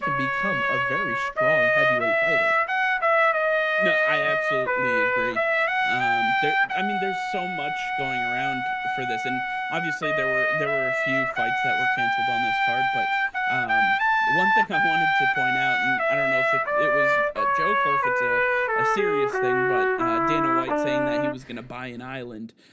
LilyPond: \new Staff \with { instrumentName = "trumpet" } { \time 4/4 \tempo 4 = 90 cis''2 dis''4 e''4 | fis''8 e''8 dis''2 b'4 | e''8 fis''8 g''4 fis''2~ | fis''2. dis''4 |
e''4 fis''4 g''2 | fis''8 g''8 a''4 g''4 fis''4 | e''4 d''4 cis''4 b'4 | a'8 gis'8 fis'4 e'4 d'4 | }